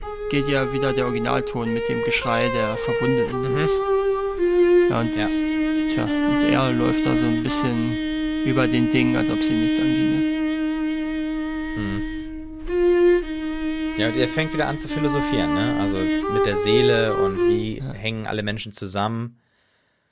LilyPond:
\new Staff \with { instrumentName = "viola" } { \time 4/4 \tempo 4 = 109 gis'2. ais'4 | c''4 ais'4 g'2 | f'4 dis'2 d'4 | dis'4. d'8 dis'2~ |
dis'1~ | dis'2. f'4 | dis'2. d'4~ | d'4 dis'8 g'8 gis'4 g'8 f'8 | }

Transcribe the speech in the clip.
geht ja wieder der Originalton mit dem Geschrei der Verwundeten mhm. los. Ja, und, ja. tja, und er läuft da so ein bisschen über den Ding, als ob sie nichts anginge. Mhm. Ja, und er fängt wieder an zu philosophieren, ne? Also mit der Seele und wie ja. hängen alle Menschen zusammen.